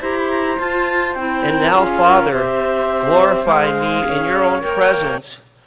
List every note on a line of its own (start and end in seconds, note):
0.00 0.58 E4
0.00 0.58 G4
0.00 1.44 C5
0.00 0.16 A#5
0.17 0.30 B5
0.30 0.59 A#5
0.58 1.16 F4
0.58 1.15 F4
0.58 1.14 A5
1.14 1.73 C4
1.14 1.73 E4
1.14 1.72 G5
1.48 1.75 A#4
1.73 2.31 C#4
1.73 2.30 F4
1.73 2.02 G#4
1.73 2.33 F5
2.02 2.31 A#4
2.30 3.45 C4
2.30 3.45 G4
2.30 4.04 C5
2.30 3.46 E5
3.45 4.02 G#3
3.45 4.60 G#4
3.45 4.61 F5
4.04 4.62 C#4
4.04 5.18 C#5
4.60 5.18 A#3
4.60 5.18 A#4
4.60 5.18 G5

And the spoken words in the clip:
And now, Father, glorify me in your own presence